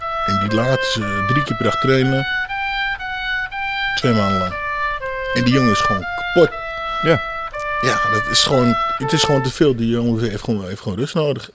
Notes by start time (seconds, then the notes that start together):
0.00 E5
0.48 C5
1.00 D5
1.47 E5
2.00 F#5
2.48 G5
2.98 F#5
3.50 G5
4.01 E5
4.50 D5
5.00 C5
5.50 D5
6.00 F5
6.50 E5
7.52 D5
8.50 E5
9.01 A4